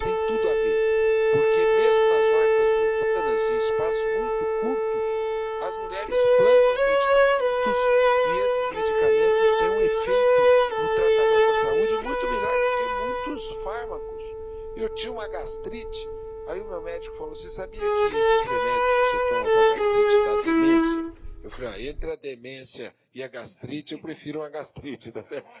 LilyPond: \new Staff \with { instrumentName = "violin" } { \time 4/4 \tempo 4 = 91 a'1~ | a'1~ | a'4~ a'16 b'4 cis''4 b'8.~ | b'4~ b'16 a'2 b'8.~ |
b'16 a'2 b'4.~ b'16~ | b'16 a'2.~ a'8.~ | a'2. gis'8 a'8 | b'4. a'8 gis'4 e'4 | }